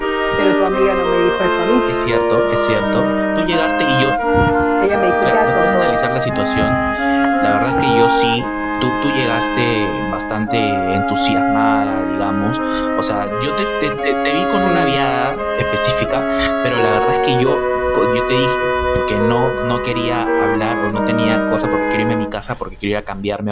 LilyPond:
<<
  \new Staff \with { instrumentName = "flute" } { \time 4/4 \tempo 4 = 86 dis''2. d''4 | dis''4 f''2 dis''4~ | dis''2 f''4 g''4 | gis''2. f''4~ |
f''4 dis''2. | f''2 dis''4 e''4 | fis''4 dis''2.~ | dis''4 cis''4 dis''4 b'4 | }
  \new Staff \with { instrumentName = "oboe" } { \time 4/4 ais'4 c''2 ais'4~ | ais'4 c''4 ais'8 f'8 g'4~ | g'4 gis'2 ais'4 | c''2. gis'4~ |
gis'2. c''4 | cis''2 c''4 cis''4~ | cis''4 b'2.~ | b'4 g'8 gis'8 ais'4 gis'4 | }
  \new Staff \with { instrumentName = "clarinet" } { \time 4/4 g'2 f'2 | dis'2 d'4 ais4~ | ais4 c'4 cis'2 | dis'2. cis'4~ |
cis'4 dis'2 gis'4~ | gis'1 | fis'1~ | fis'8 e'4. dis'2 | }
  \new Staff \with { instrumentName = "bassoon" } { \time 4/4 dis'8 d'8 c'8 ais8 a4 ais8 gis8 | g4 gis4 ais4 dis4~ | dis4 gis4 cis'8 c'8 ais4 | gis2. cis4 |
cis'2 c'4 gis4 | cis'2 gis4 cis'4 | ais4 b2~ b8 ais8 | gis4 ais8 gis8 g4 gis4 | }
>>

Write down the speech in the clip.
pero tu amiga no me dijo eso a mí. Es cierto, es cierto. Tú llegaste y yo... Ella me dijo, ya Después de analizar la situación, la verdad es que yo sí, tú, tú llegaste bastante entusiasmada, digamos. O sea, yo te, te, te, vi con una viada específica, pero la verdad es que yo, pues, yo te dije, porque no, no quería hablar o no tenía cosa porque quiero irme a mi casa, porque quiero ir a cambiarme,